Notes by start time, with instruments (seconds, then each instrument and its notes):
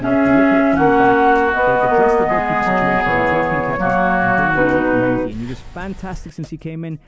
0.00 clarinet C#4, bassoon C#4, oboe G#4, flute E5
0.75 bassoon A#3, oboe F#4, flute F#5
1.53 clarinet B3, bassoon B3, flute D#5
1.89 bassoon A#3
2.27 bassoon G#3, oboe G#4
2.65 bassoon F#3
3.03 bassoon E3, flute C#5
3.78 bassoon F#3, clarinet A#3, oboe F#4
4.52 bassoon B2, clarinet D#4, flute B4